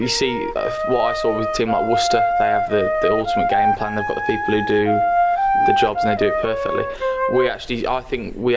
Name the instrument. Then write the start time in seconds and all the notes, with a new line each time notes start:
flute
0.00 A#4
0.55 D#5
1.66 F5
2.68 D#5
3.24 F5
3.50 G5
3.78 G#5
4.85 F5
5.36 G5
5.94 F5
6.16 D#5
6.43 C#5
7.00 C5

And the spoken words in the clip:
you see uh, what I saw with a team like Worcester. They have the the ultimate game plan. They've got the people who do the jobs and they do it perfectly. We actually, I think we